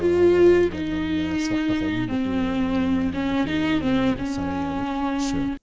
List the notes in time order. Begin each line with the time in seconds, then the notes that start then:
0.00 F4
0.72 D#4
2.08 C4
3.13 C#4
3.47 D#4
3.80 C4
4.18 C#4